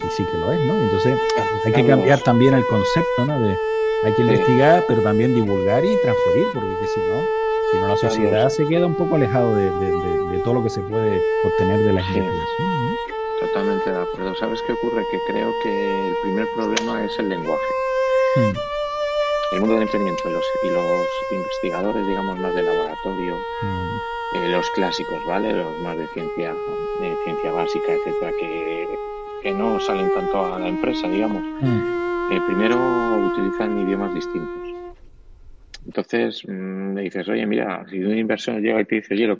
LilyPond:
\new Staff \with { instrumentName = "violin" } { \time 4/4 \tempo 4 = 55 a'2 b'4 a'4~ | a'4 b'4 a'2 | g'2 a'4 ais'4 | a'4 ais'2. |
c''4 d''4 c''2 | ais'8 a'8 ais'2. | gis'2. g'4 | dis'4 f'2. | }